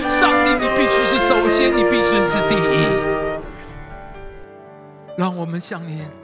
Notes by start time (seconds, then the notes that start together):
0.00 B3 D4 D5 G5
0.31 F5
0.59 C4 G4 C5 D#5
0.86 A#3
1.15 A3 F4 F5
1.46 D#5
1.71 A#3 A#4 D5
2.28 D#3 G4 D#5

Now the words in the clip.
上帝，你必须是首先，你必须是第一。让我们向你